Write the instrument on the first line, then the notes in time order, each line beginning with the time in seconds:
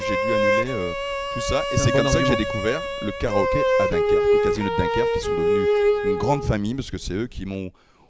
violin
0.00 C5
0.66 C#5
3.28 C5
3.91 G#4
4.59 A#4
5.22 G#4